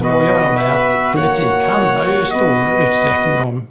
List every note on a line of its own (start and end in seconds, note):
0.00 1.15 B3
0.00 3.44 F#4
0.00 1.16 B4
0.00 0.56 D#5
0.56 1.14 E5
1.16 2.33 A#3
1.16 2.31 C#5
1.16 2.30 F#5
2.30 3.44 B3
2.30 3.44 B4
2.30 3.44 D#5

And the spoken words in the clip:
att göra med att politik handlar ju i stor utsträckning om